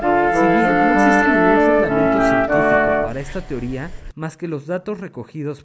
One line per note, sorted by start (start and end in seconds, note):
0.00 0.31 D3
0.00 0.31 F4
0.00 2.16 A4
0.00 1.24 F5
0.31 0.60 E3
0.31 0.62 E4
0.60 0.91 F3
0.60 1.85 D4
0.93 1.24 G3
1.25 1.85 A3
1.25 1.55 E5
1.55 1.86 D5
1.85 2.46 A2
1.85 2.47 C#4
1.85 2.48 E5
2.16 2.47 G4
2.46 3.08 D3
2.46 3.11 A3
2.46 3.10 F#4
2.46 3.09 D5